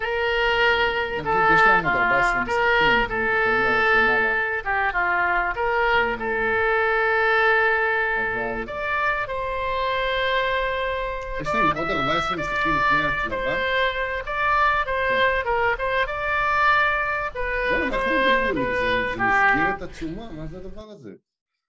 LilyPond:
\new Staff \with { instrumentName = "oboe" } { \time 4/4 \tempo 4 = 97 ais'2 a'4 f'4 | ais'4 a'2~ a'8 g'8 | f'4 ais'4 a'2~ | a'2 d''4 c''4~ |
c''2~ c''8 d''8 e''4 | d''4. c''4. d''4 | c''4 ais'8 c''8 d''2 | b'4 c''4 b'4 g'4 | }